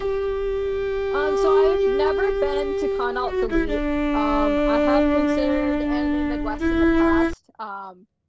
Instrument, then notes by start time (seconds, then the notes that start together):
viola
0.00 G4
3.27 F#4
3.50 E4
3.67 D4
6.60 E4